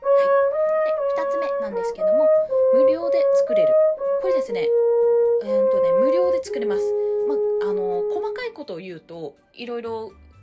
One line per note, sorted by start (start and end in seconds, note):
0.02 0.51 C#5
0.51 0.97 D#5
0.97 1.71 C#5
1.72 1.96 A#4
1.98 2.48 D#5
2.49 2.98 C5
2.99 3.46 C#5
3.46 3.96 D#5
3.97 4.21 C#5
4.21 4.46 C5
4.48 5.45 A#4
5.45 6.44 C5
6.46 8.43 G#4